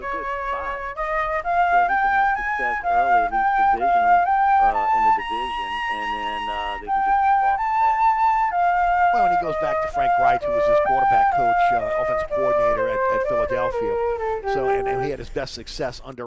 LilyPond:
\new Staff \with { instrumentName = "flute" } { \time 4/4 \tempo 4 = 127 cis''2 dis''4 f''4 | g''4 gis''4 f''4 g''4 | f''4 g''4 a''4 ais''4~ | ais''2~ ais''8 g''4. |
a''2 f''2 | dis''4 f''4 d''4 g''4 | f''4 dis''4 d''4 c''4 | d''8 c''8 ais'4 a'8 g'4. | }